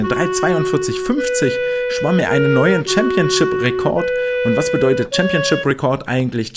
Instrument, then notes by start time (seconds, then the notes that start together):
clarinet
0.01 F#4
1.15 B4
2.26 A#4
2.85 F#4
3.94 B4
5.11 C#5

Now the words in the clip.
In 3,42,50 schwamm er einen neuen Championship-Rekord. Und was bedeutet Championship-Rekord eigentlich?